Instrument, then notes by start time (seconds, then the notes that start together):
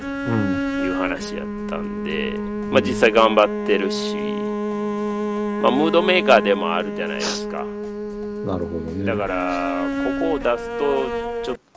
cello
0.00 C#4
1.18 G#3
9.26 C#4
10.41 A#3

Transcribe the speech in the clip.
うん。いう話やったんで、まあ、実際頑張ってるし、まあ、ムードメーカーでもあるじゃないですか。なるほどね。だから、ここを出すと、ちょっ